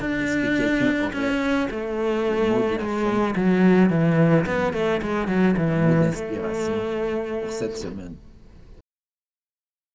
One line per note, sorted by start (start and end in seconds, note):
0.00 1.11 D4
1.12 1.68 C#4
1.70 2.79 A3
2.79 3.35 G#3
3.35 3.89 F#3
3.89 4.45 E3
4.45 4.73 B3
4.73 5.01 A3
5.02 5.27 G#3
5.27 5.55 F#3
5.57 6.12 E3
6.14 7.81 A3